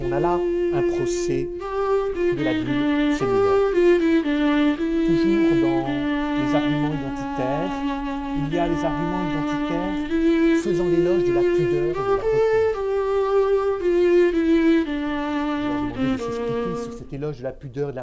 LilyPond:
\new Staff \with { instrumentName = "viola" } { \time 4/4 \tempo 4 = 113 f'2. g'4 | f'8 dis'8 d'4 g'4 f'8 e'8 | d'4 e'2 d'4~ | d'4 cis'2. |
d'2. e'4 | f'2~ f'8 g'8 a'4 | g'2 f'4 e'4 | d'2 c'8 ais4. | }